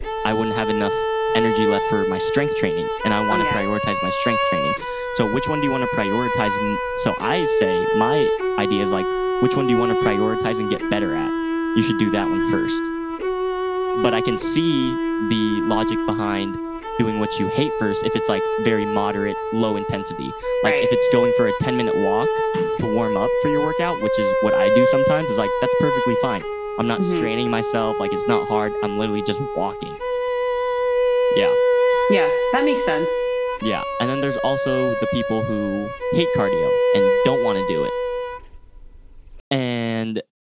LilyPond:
\new Staff \with { instrumentName = "violin" } { \time 4/4 \tempo 4 = 50 a'2~ a'8 b'8 cis''4 | b'2 a'4 fis'4~ | fis'4 e'2 fis'4 | e'2 a'2~ |
a'4 b'4 a'4 b'4 | c''4 b'4 gis'2~ | gis'4 b'2. | cis''2 b'2 | }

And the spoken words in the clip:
I wouldn't have enough energy left for my strength training and I oh, want to yeah. prioritize my strength training. So which one do you want to prioritize? So I say my idea is like which one do you want to prioritize and get better at? You should do that one first. But I can see the logic behind doing what you hate first if it's like very moderate, low intensity. Like Right. if it's going for a 10 minute walk to warm up for your workout, which is what I do sometimes, is like that's perfectly fine. I'm not Mhm. straining myself. Like it's not hard. I'm literally just walking. Yeah. Yeah, that makes sense. Yeah. And then there's also the people who hate cardio and don't want to do it. And